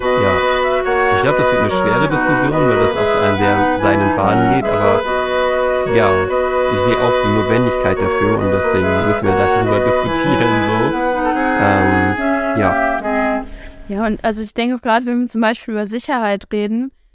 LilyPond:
<<
  \new Staff \with { instrumentName = "flute" } { \time 4/4 \tempo 4 = 143 dis''4. e''8 fis''4 dis''4 | cis''4 b'4 dis''4 e''4 | fis''4 gis''4 fis''4 e''4 | dis''2 cis''4 dis''4~ |
dis''2. cis''4 | dis''4 e''4 fis''4 dis''4 | gis''2 fis''2~ | fis''4 e''2 dis''4 | }
  \new Staff \with { instrumentName = "oboe" } { \time 4/4 b'2 cis''4 b'4 | ais'4 fis'4 b'2~ | b'2 ais'4 b'4~ | b'2 cis''4 b'4~ |
b'2. cis''4 | b'2 cis''4 b'4~ | b'2~ b'8. a'16 gis'4~ | gis'2 g'4 gis'4 | }
  \new Staff \with { instrumentName = "clarinet" } { \time 4/4 fis'1~ | fis'8. cis'16 dis'4 fis'4 gis'4 | dis'4 e'8 dis'8 cis'4 gis'4 | fis'1~ |
fis'1~ | fis'4 gis'4 fis'2 | e'2~ e'8 dis'4.~ | dis'4 cis'4 ais4 c'4 | }
  \new Staff \with { instrumentName = "bassoon" } { \time 4/4 b,4 b4 ais4 b4 | fis4 b,4 b8 ais8 gis4 | b4 e4 fis4 gis8 ais8 | b2 ais4 b4~ |
b2. ais4 | b8 ais8 gis4 ais4 b4 | e8 fis8 gis8 a8 b4 c'4~ | c'4 cis'2 gis4 | }
>>